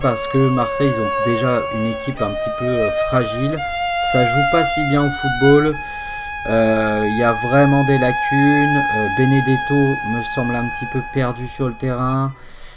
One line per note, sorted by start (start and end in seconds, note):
0.00 2.15 C#5
2.16 3.56 D#5
3.56 4.98 F5
4.98 5.69 F#5
5.72 12.14 G#5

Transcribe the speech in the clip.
Parce que Marseille, ils ont déjà une équipe un petit peu fragile. Ça joue pas si bien au football. Il y a vraiment des lacunes. Benedetto me semble un petit peu perdu sur le terrain.